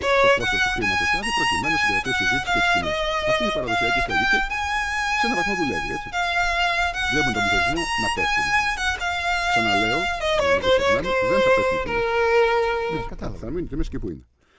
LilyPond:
\new Staff \with { instrumentName = "violin" } { \time 4/4 \tempo 4 = 147 cis''4 fis''4 gis''4 ais''4 | gis''4 fis''4 f''4 dis''4~ | dis''4 f''4 g''4 gis''4~ | gis''2. f''4~ |
f''4 fis''4 f''4 ais''4 | gis''4. fis''8 f''2~ | f''4 dis''8 cis''8 c''8 cis''8 c''4~ | c''4 ais'2. | }